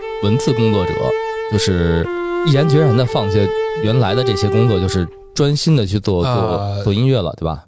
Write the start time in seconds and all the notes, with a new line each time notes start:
0.00 A4
2.03 F4
2.53 G4
3.06 A4
4.05 G4